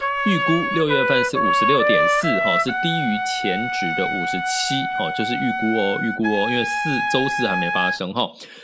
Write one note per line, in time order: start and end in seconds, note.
0.00 0.87 C#5
0.88 1.32 B4
1.34 1.78 C#5
1.78 2.22 D5
2.22 2.67 E5
2.67 6.23 F#5
6.23 7.99 G#5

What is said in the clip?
预估六月份是五十六点四，哈，是低于前值的五十七，哈，就是预估哦，预估哦，因为四周四还没发生，哈。